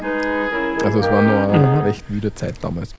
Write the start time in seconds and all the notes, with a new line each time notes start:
0.00 G#3 D#4 G#4 B4
0.50 C#3 E4 A#4
0.74 D#3 G#4
0.89 E3
0.95 D#3 A#3 G4 A#4
1.23 C#4
1.47 G#2 B3 D#4 G#4